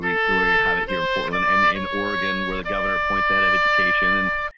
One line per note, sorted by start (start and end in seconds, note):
0.02 0.87 A4
0.87 1.31 C5
1.32 1.74 D5
1.74 2.62 C#5
2.65 4.51 D5